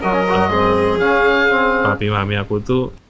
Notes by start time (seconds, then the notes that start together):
0.00 F#3 F#4 A#4 D#5
0.12 C#4
0.28 F#4
0.47 G#3 C4 G#4
0.99 C#3 C#4 F5
1.49 C4